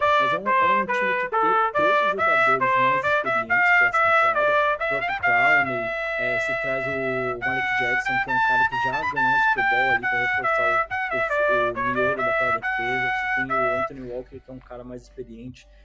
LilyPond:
\new Staff \with { instrumentName = "trumpet" } { \time 4/4 \tempo 4 = 138 d''4 c''4 b'4 a'4 | d''4 e''4 c''4 d''8 e''8 | f''4 e''4 d''4 e''8 f''16 g''16 | f''4 e''2.~ |
e''4 fis''4. g''8 a''4 | ais''8 a''16 b''16 a''4 g''4 fis''4 | e''4 fis''8 e''8 d''4 cis''8 d''8 | e''4 fis''2 e''4 | }